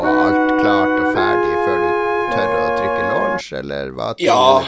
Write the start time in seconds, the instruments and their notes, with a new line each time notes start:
0.00 tuba D#4, trombone F#4, horn B4, trumpet F#5
1.13 tuba F4, trombone F4, horn G#4, trumpet G#5
2.28 tuba A#3, horn C#5